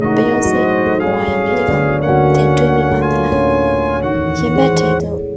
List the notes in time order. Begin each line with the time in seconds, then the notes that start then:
0.00 D#4 F#4 A#4 D#5
0.52 C5
0.99 C#4 G#4 C#5 F5
1.50 B3
2.00 A#3 C#4 F#5
3.00 F4 G#5
4.00 D#3 F#4 F#5
4.53 C5